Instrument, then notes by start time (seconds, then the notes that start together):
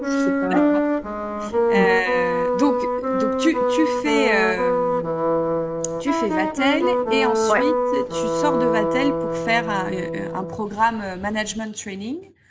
bassoon
0.00 C#4
0.51 D4
1.03 G#3
1.51 A#3
2.04 B3
3.01 C4
3.52 B3
4.04 A3
4.55 B3
5.02 E3
6.05 E4
6.28 D#4
6.56 C#4
6.80 B3
7.04 A3
7.54 B3
8.09 E3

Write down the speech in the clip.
C'est pas. Euh, donc donc tu tu fais tu fais Vatel et ensuite tu sors de Vatel pour faire un, un programme management training